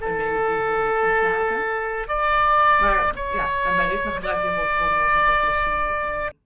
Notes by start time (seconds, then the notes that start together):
0.00 A4
2.08 D5
3.15 C#5
4.22 D5